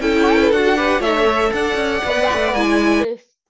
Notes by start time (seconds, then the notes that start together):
0.00 C#4 E4 A4 G5
0.51 D4 F#4 F#5
0.76 G4 B4
0.99 A3 A4 C#5 E5
1.52 D4 D5 F#5
1.75 C#4
2.04 B3 B4
2.32 A3
2.53 G#3 E4 G#5